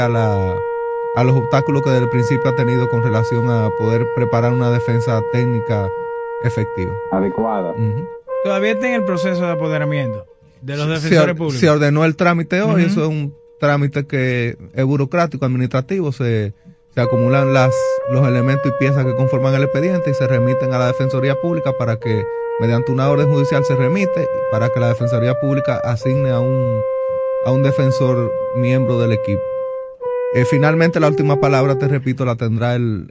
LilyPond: \new Staff \with { instrumentName = "horn" } { \time 4/4 \tempo 4 = 60 ais'1~ | ais'1~ | ais'16 c''2 ais'4.~ ais'16~ | ais'1~ |
ais'4 c''4 cis''4 c''4~ | c''2 ais'4 b'4 | c''4 d''4 c''2~ | c''2 b'4 g'4 | }